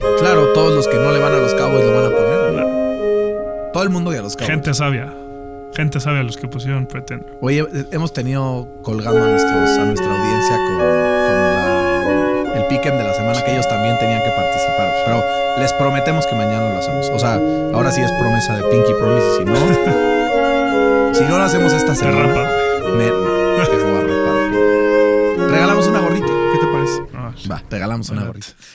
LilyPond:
<<
  \new Staff \with { instrumentName = "violin" } { \time 4/4 \tempo 4 = 71 dis''1 | f''1~ | f''2~ f''8. fis''4 a''16~ | a''8. gis''2 f''4~ f''16~ |
f''1~ | f''4 gis''4 dis''4 f''4~ | f''4 fis''4 f''4 dis''4~ | dis''8 cis''8 c''4 cis''4 ais'4 | }
  \new Staff \with { instrumentName = "horn" } { \time 4/4 c''4 cis''4 c''8 cis''8 dis''4~ | dis''8 cis''2.~ cis''8~ | cis''1~ | cis''8. d''4 cis''8 b'8 cis''4~ cis''16~ |
cis''1~ | cis''2 c''8 ais'8 gis'4 | cis''8 b'8 ais'4 gis'4 ais'4~ | ais'4 gis'2. | }
  \new Staff \with { instrumentName = "clarinet" } { \time 4/4 gis'4 ais'2 gis'4~ | gis'1~ | gis'2~ gis'8. cis'4 fis'16~ | fis'4.~ fis'16 f'8 fis'8 gis'4~ gis'16~ |
gis'1~ | gis'2~ gis'8 fis'8 f'8 dis'8 | cis'4. dis'8 f'8 gis'8 fis'8 f'8 | dis'2 cis'8 dis'8 f'4 | }
  \new Staff \with { instrumentName = "tuba" } { \time 4/4 gis4. g8 gis8 ais8 c'8 gis8 | cis'1~ | cis'2~ cis'8. a8 gis8 fis16~ | fis8. b4 cis'8 d'8 cis'4~ cis'16~ |
cis'1 | cis8 dis8 f8 fis8 gis4 cis'8 b8 | ais8 gis8 ais8 c'8 cis'4 fis4 | g4 gis4 f4 cis4 | }
>>